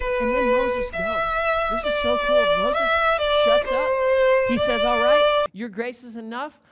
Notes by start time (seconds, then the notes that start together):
0.00 B4
0.92 E5
1.83 D5
2.73 E5
3.18 D5
3.65 C5
4.56 D5